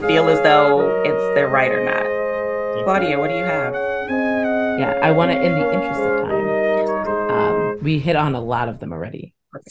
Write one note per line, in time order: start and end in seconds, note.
0.00 0.75 G#3
0.00 0.75 G#4
0.00 1.46 C#5
0.00 0.76 F5
0.75 1.49 F#3
0.75 1.49 A#4
0.75 2.96 D#5
1.46 2.95 G#3
1.46 5.54 G#4
1.46 2.94 C5
2.95 4.06 C#4
2.95 4.07 C#5
2.95 3.71 F5
3.73 4.08 F#5
4.08 4.82 C4
4.08 4.81 D#5
4.08 4.44 G#5
4.44 4.78 F#5
4.78 5.19 C#4
4.78 5.92 C#5
4.78 6.27 F5
5.22 5.57 C4
5.54 5.94 A#3
5.54 6.28 C#4
5.95 6.27 G#3
5.95 6.27 C5
6.27 7.01 G3
6.27 7.76 D#4
6.27 7.01 A#4
6.27 6.84 D#5
6.86 7.05 C#5
7.05 7.79 G#3
7.05 7.81 G#4
7.05 7.79 C5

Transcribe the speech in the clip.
feel as though it's they're right or not. Yeah. Claudia, what do you have? Yeah, I want to, in the interest of time. Yes. Um, we hit on a lot of them already, Perfect.